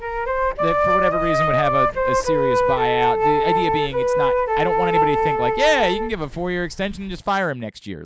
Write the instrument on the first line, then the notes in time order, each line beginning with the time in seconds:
flute
0.00 A#4
0.25 C5
0.57 D5
1.11 D#5
1.63 D5
1.95 C5
2.24 B4
2.77 A4
3.91 B4
4.46 A4